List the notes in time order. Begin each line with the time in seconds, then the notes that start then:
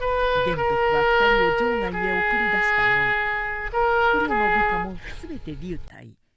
0.00 B4
0.57 A#4
1.92 G#4
3.72 A#4
4.29 G#4